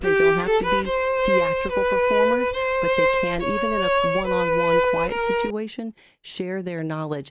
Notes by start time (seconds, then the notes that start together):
0.03 G4
0.46 A4
0.62 B4
0.85 C5
1.69 B4
2.52 C5
3.40 C#5
4.24 B4
5.09 A#4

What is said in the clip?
They don't have to be theatrical performers, but they can, even in a one on one quiet situation, share their knowledge.